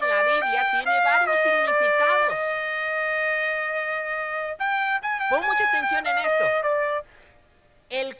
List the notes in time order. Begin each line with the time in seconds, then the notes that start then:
0.00 D5
0.41 G5
0.85 F5
1.26 D#5
1.67 D5
2.29 D#5
4.58 G5
5.02 G#5
5.19 G5
5.41 G#5
5.82 G5
6.04 F5
6.23 D#5
6.63 D5